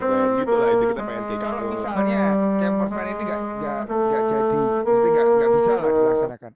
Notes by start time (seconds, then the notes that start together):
0.00 C4
0.46 A#3
0.97 G#3
1.94 G3
2.89 G#3
3.88 A3
4.84 A#3
5.79 D#3